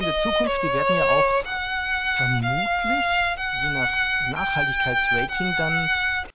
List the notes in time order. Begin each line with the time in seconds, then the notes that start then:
0.00 D#5
0.46 C#5
1.45 F#5
2.42 F5
3.37 F#5
4.35 G5
5.28 F#5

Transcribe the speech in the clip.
in der Zukunft, die werden ja auch vermutlich je nach Nachhaltigkeitsrating dann